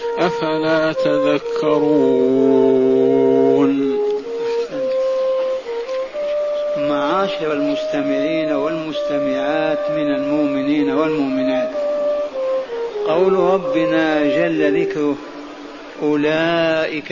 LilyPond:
\new Staff \with { instrumentName = "horn" } { \time 4/4 \tempo 4 = 128 ais'2 c''4 ais'4~ | ais'4 a'4 ais'2 | gis'4 ais'4 c''2 | ais'8 c''8 d''2. |
dis''2. d''4~ | d''2. ais'4 | dis''4 d''4~ d''16 c''8. ais'8 gis'8 | g'4 c''4 d''4 g'4 | }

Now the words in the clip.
أفلا تذكرون. معاشر المستمعين والمستمعات من المؤمنين والمؤمنات. قول ربنا جل ذكره أولئك